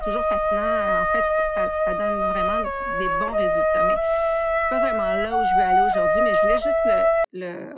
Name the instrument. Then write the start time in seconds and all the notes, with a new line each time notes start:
flute
0.00 D#5
2.63 C#5
3.31 D#5
3.95 E5
5.29 F#5
5.93 D#5
6.60 E5